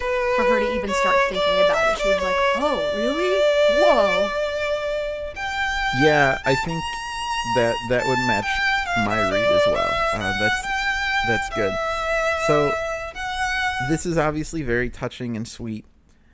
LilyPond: \new Staff \with { instrumentName = "violin" } { \time 4/4 \tempo 4 = 137 b'2 cis''4 d''4 | e''8 d''8 cis''4 d''2~ | d''1~ | d''16 g''2~ g''8 a''8 ais''8.~ |
ais''2~ ais''16 a''4 g''8.~ | g''16 f''8 e''8 d''4 e''4 fis''8.~ | fis''16 g''2 e''4.~ e''16~ | e''2 fis''2 | }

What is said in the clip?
for her to even start thinking about it. She was like, "Oh, really? Whoa." Yeah, I think that that would match my read as well. Uh, that's that's good. So this is obviously very touching and sweet,